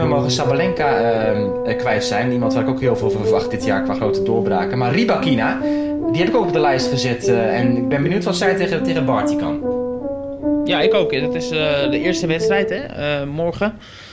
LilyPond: \new Staff \with { instrumentName = "tuba" } { \time 4/4 \tempo 4 = 150 b,4 b4 ais4 b4~ | b2 c'4 b8 g8 | a8 b8 c'4 g2~ | g4 c'4 d'4 e'4 |
f'4 b4 g4 c'4 | f4 g4 c'4 d'4 | b4 cis'4 d'4 a4 | b4 cis'8 d'8 e'8 e8 a4 | }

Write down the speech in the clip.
We mogen Sabalenka ehm, eh, kwijt zijn. Iemand waar ik ook heel veel van verwacht dit jaar qua grote doorbraken. Maar Rybakina, die heb ik ook op de lijst gezet. eh, en ik ben benieuwd wat zij tegen, tegen Barty kan. Ja, ik ook. Dat is eh, de eerste wedstrijd hè, morgen.